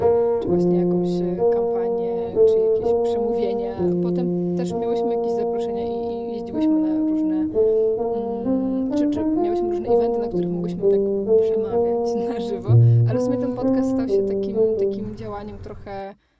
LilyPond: \new Staff \with { instrumentName = "tuba" } { \time 4/4 \tempo 4 = 128 ais4 f2 ais4~ | ais4 a4 ais2 | f2 ais2~ | ais2 dis'2 |
a4 ais4 c'4 d'8 dis'8 | f'4 ais4 f4 g4 | a4 ais2 ais,4 | b4 c'4 g4 a8 g8 | }